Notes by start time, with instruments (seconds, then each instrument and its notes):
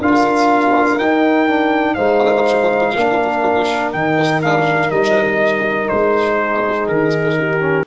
0.00 tuba D4, trombone F4, horn A#4, trumpet F5
0.97 tuba D#4, trombone D#4, trumpet G5
1.47 trombone D4
1.94 tuba G#3, trombone D#4, horn C5, trumpet F5
2.95 tuba A#3, trombone D4, horn A#4
3.92 tuba D#3, trombone D#4, trumpet G5
4.42 trombone D4, trumpet F5
4.90 tuba G3, trombone D#4, trumpet D#5
5.88 tuba G#3, trumpet C5
6.39 horn G#4
6.88 tuba D#3, trumpet A#4
7.38 horn G4
7.60 trombone C#4